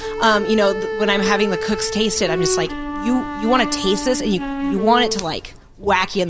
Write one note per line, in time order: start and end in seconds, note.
0.00 2.23 A4
2.23 2.66 F#4
2.68 4.37 D4
4.37 4.76 C#4
4.76 5.19 A3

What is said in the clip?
um, you know, th- when I'm having the cooks taste it, I'm just like, you you want to taste this, and you you want it to like whack you in